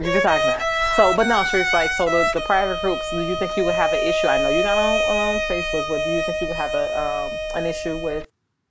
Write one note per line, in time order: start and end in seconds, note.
0.04 0.27 C#5
0.27 0.56 D#5
0.59 1.18 E5
1.18 2.06 F#5
2.06 2.35 E5
2.35 8.24 D#5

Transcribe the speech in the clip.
You can talk now. So, but no, Shereese, like, so the, the private groups, do you think you would have an issue? I know you're not on um, Facebook, but do you think you would have a um, an issue with